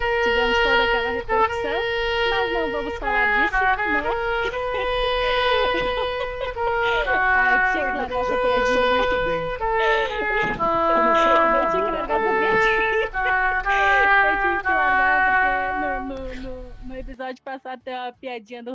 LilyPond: \new Staff \with { instrumentName = "oboe" } { \time 4/4 \tempo 4 = 119 ais'2~ ais'8 a'8 ais'4~ | ais'2 gis'4 fis'8 gis'8 | ais'4 b'2.~ | b'4 ais'4 fis'2 |
b'2. a'4 | gis'4 e'2. | a'2 fis'4 g'4~ | g'4 fis'2. | }